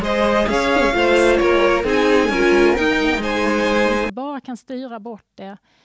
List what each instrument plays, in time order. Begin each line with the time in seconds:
0.00 cello G#3, viola G#4, violin C5 D#5
0.48 cello C#4, violin C#5 F5
0.92 cello A3, viola F4, violin C5
1.36 cello A#3, violin A#4 C#5
1.84 cello C4, viola D#4, violin G#4 G#5
2.28 cello C#4, viola F4, violin A#4
2.75 viola D#4, cello D#4, violin G5
3.17 cello G#3, violin C5 G#5